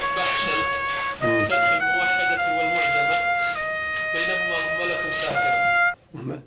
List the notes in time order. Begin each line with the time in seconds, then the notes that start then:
0.00 C#5
1.20 D#5
1.50 F5
1.80 F#5
2.37 F5
3.54 D#5
5.34 F5